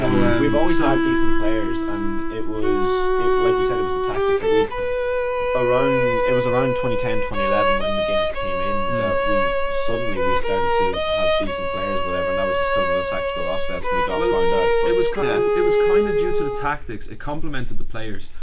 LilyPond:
\new Staff \with { instrumentName = "violin" } { \time 4/4 \tempo 4 = 115 e'1~ | e'4 fis'2. | g'8 a'8 b'2.~ | b'2 cis''4 dis''4 |
cis''2.~ cis''8 b'8 | ais'4 dis''4 cis''2~ | cis''2~ cis''8 b'8 ais'4~ | ais'4 gis'2. | }